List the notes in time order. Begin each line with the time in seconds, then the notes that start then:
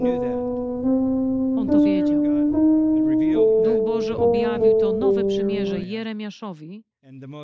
0.00 B3
0.83 C4
1.68 D4
2.52 D#4
3.33 A3
4.17 A#3
4.58 A3
5.00 G3